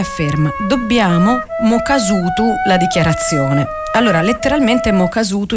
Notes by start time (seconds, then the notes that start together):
0.00 C#5
1.07 D#5
1.48 E5
2.21 F#5
2.93 E5
3.64 D#5
4.38 E5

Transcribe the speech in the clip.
afferma dobbiamo mokasutu la dichiarazione. Allora, letteralmente Mokasutu